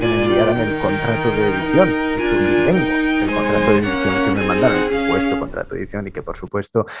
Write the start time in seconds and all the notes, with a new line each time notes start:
0.00 A#2 F4 D5 G#5
0.29 G5
0.55 D#3 D#4 A#4
1.65 D#4
2.17 D4 F4 G#5
2.72 D#4 G5
3.27 G#3 C5 G#5
3.81 A#3 C#4 C#5 F#5
4.36 C4 D#4 G#4 G#5
4.61 F#5
4.89 C#4 F5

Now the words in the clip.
que me enviaran el contrato de edición. Y, tú, y tengo el contrato de edición que me mandaron, el supuesto contrato de edición, y que por supuesto